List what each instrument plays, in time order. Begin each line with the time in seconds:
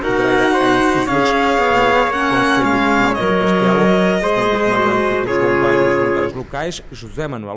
0.00 cello D#4, clarinet F#4, trumpet A#4, violin F#5
0.53 trumpet C5
1.06 cello C#4, clarinet G#4, trumpet C#5, violin F5
1.57 cello B3
2.07 cello A#3, clarinet C#4, violin F#5
2.63 cello G#3, violin F5
3.14 clarinet A#4, violin D#5
3.21 cello F#3
4.21 cello G#3, clarinet G#4, trumpet C5
4.72 clarinet F#4
5.26 cello C#3, clarinet F4, trumpet G#4, violin C#5